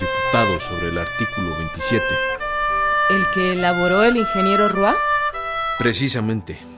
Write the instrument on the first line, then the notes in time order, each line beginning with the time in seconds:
oboe
0.00 C5
0.58 D5
1.78 C5
2.39 D5
3.55 F5
4.17 E5
4.74 D5
5.32 E5